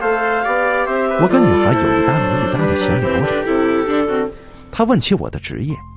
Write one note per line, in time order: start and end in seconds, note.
0.00 0.44 A3
0.00 0.43 A4
0.00 0.44 C5
0.00 0.86 F5
0.44 0.87 B3
0.44 1.28 G4
0.44 0.86 D5
0.86 1.28 C4
0.86 1.08 C5
0.86 1.28 E5
1.09 1.30 B4
1.28 1.49 F3
1.28 1.70 F4
1.28 2.57 A4
1.28 1.71 D5
1.51 1.71 G3
1.70 2.14 A3
1.70 2.13 E4
1.70 2.58 C5
2.15 2.57 F#3
2.15 3.01 D4
2.57 2.79 G3
2.57 4.07 G4
2.57 3.00 B4
2.79 3.00 F#3
3.00 3.21 E3
3.00 3.23 C4
3.00 3.22 C5
3.21 3.42 D3
3.21 3.45 D4
3.21 3.44 B4
3.45 3.87 C3
3.45 3.86 E4
3.45 4.30 A4
3.86 4.30 D3
3.86 4.07 D4
4.07 4.29 C4
4.07 4.29 F#4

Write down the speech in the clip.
我跟女孩有一搭没一搭的闲聊着。她问起我的职业，